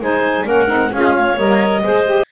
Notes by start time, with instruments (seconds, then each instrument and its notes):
0.00 double bass G#3, saxophone D#4, clarinet C5 G#5
0.44 double bass A#3, saxophone C#4, clarinet A#4 F#5
0.67 double bass C4, saxophone D#4
0.92 double bass C#4, saxophone F4, clarinet G#4 F5
1.14 clarinet C#5
1.37 double bass G3, saxophone A#4, clarinet D#5
1.83 double bass G#3, saxophone G#4, clarinet C5
2.04 saxophone G4